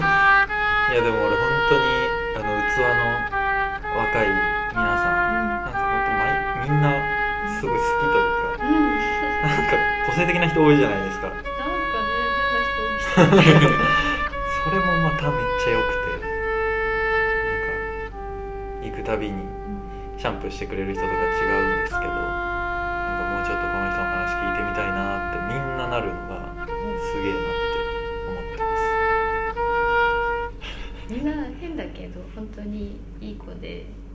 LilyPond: \new Staff \with { instrumentName = "oboe" } { \time 4/4 \tempo 4 = 63 g'8 gis'8 ais'4. gis'4 g'8 | gis'4 f'4 g'4 gis'4 | ais'4 gis'2. | cis''2 d''4 cis''4 |
b'4 a'2 g'4~ | g'2 a'4 f'4~ | f'1 | ais'2 a'4 ais'4 | }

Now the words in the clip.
いやでも俺本当にあの器の若い皆さん、うん。なんか本当毎みんなすごい好きというか、うん、なんか個性的な人多いじゃないですか。なんかね変な人いるし。それもまためっちゃ良くて行くたびにシャンプーしてくれる人とか違うんですけどなんかもうちょっとこの人の話聞いてみたいなってみんななるのがすげえなって思ってます。みんな変だけど本当にいい子で